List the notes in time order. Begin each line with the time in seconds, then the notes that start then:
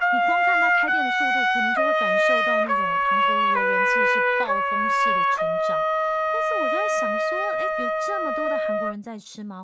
0.00 F5
0.87 F#5
1.76 D#5
2.67 C#5
3.55 B4
4.46 C#5
5.37 D#5